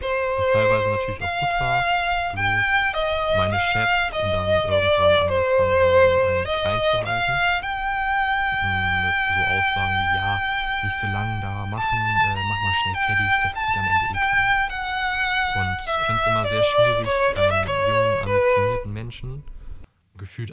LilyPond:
\new Staff \with { instrumentName = "violin" } { \time 4/4 \tempo 4 = 102 c''2 f''2 | g''4 dis''4 f''4 dis''4 | d''4 c''2 dis''4 | f''4 g''2.~ |
g''1 | a''4 ais''4 g''4 a''4 | g''4 fis''2 e''4 | d''4 cis''8 d''16 e''16 cis''4 b'4 | }